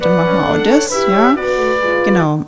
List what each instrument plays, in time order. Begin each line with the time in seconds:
0.00 double bass B3, horn B4 D5, oboe F#5
0.24 double bass C#4
0.44 double bass D4, horn A4
0.68 horn C#5
0.88 double bass E4, horn G4 B4, oboe E5
1.10 horn C#5
1.34 double bass B3, horn F#4 B4, oboe D5
1.57 double bass A3
1.80 double bass G#3, horn F4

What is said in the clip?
Dann machen wir auch das, ja. Genau.